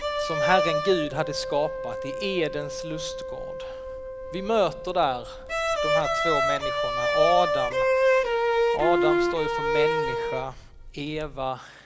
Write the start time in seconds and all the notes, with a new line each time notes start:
0.00 D5
1.09 C5
5.49 E5
5.75 D5
6.03 E5
6.60 D5
7.71 C5
8.24 A#4
8.80 F4
9.36 A#4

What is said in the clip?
Som Herren Gud hade skapat i Edens lustgård. Vi möter där de här två människorna, Adam. Adam står ju för människa, Eva